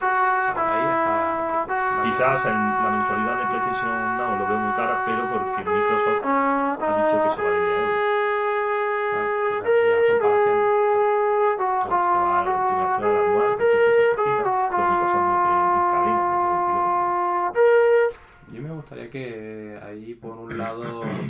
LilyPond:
\new Staff \with { instrumentName = "trombone" } { \time 4/4 \tempo 4 = 106 fis'4 e'2 fis'4~ | fis'1~ | fis'2 gis'4 cis'4 | dis'4 gis'2.~ |
gis'4 ais'4 gis'2~ | gis'8 fis'8 f'4 fis'4 gis'4 | ais'4 gis'8 fis'8 f'2~ | f'2. ais'4 | }